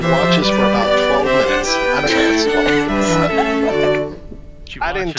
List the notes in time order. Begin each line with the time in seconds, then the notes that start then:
0.00 E3 G4 C5 E5
0.21 F3
0.39 G3 B4 D5
0.83 B3 D5
1.23 C4 C5 E5
1.46 D4 F#5
1.63 E4 B4 G5
1.84 B3
2.05 C4 E4 A4
2.27 A3
2.45 D4 F#5
2.66 D3
2.87 G3 B4 E5
3.09 E3
3.27 A3 C#4 A4
3.68 D3 F#4 D5